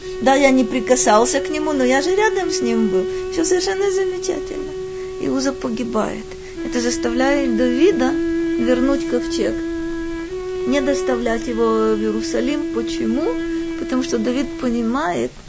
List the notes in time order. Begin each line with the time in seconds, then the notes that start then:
0.00 F#4
6.55 E4
10.28 F#4
11.22 E4